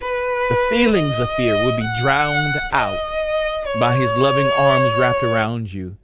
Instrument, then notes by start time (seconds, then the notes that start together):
violin
0.01 B4
0.92 D#5
1.80 F#5
2.75 D#5
3.65 C#5